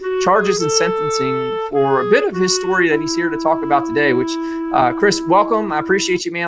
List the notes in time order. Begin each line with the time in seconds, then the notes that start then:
0.00 F#4
0.31 G#4
0.58 A4
1.71 G#4
2.31 F#4
2.86 E4